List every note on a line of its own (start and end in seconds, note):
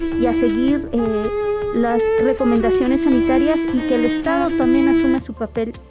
0.00 0.92 E4
0.97 1.89 G#4
1.89 2.36 A4
2.39 2.59 G#4
2.59 2.83 F#4
2.85 3.76 E4
3.76 4.23 D#4
4.24 4.47 C#4
4.49 5.18 E4